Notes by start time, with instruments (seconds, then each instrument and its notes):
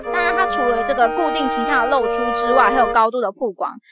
0.00 bassoon A#3, clarinet G#4, oboe D5, flute F5
0.49 bassoon G#3
0.97 bassoon D#4, clarinet A#4, oboe D#5, flute G5
1.97 bassoon A#3, oboe D5, flute F5
2.46 clarinet G#4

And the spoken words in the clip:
当然，他除了这个固定形象的露出之外，还有高度的曝光，